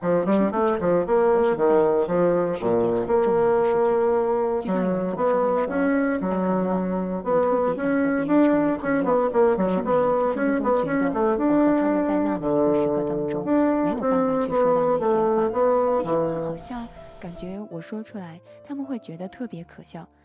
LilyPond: \new Staff \with { instrumentName = "bassoon" } { \time 4/4 \tempo 4 = 116 f8 g8 a8 f8 ais4 dis4 | f4 ais,4 ais2~ | ais4 fis4 b4 cis'4 | fis2 b4 cis'4 |
d'4 cis'8 b8 ais8 fis8 b4 | cis'8 b8 cis'8 a8 d'2 | d2 d'4 c'4 | b4 a4 b4 e4 | }